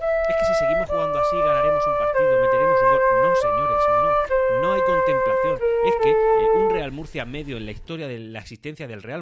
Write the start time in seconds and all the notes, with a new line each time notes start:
0.00 E5
0.88 D5
2.14 C5
3.41 D5
4.29 C5
5.59 A#4
5.98 A4